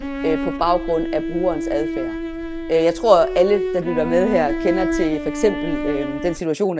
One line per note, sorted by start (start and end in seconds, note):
0.00 0.62 C#4
0.65 3.18 E4
3.18 3.82 F#4
3.83 4.47 B3
4.47 5.10 E4
5.10 6.38 D4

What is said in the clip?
øh, på baggrund af brugerens adfærd. Øh, jeg tror, alle, der lytter med her, kender til for eksempel øh, den situation,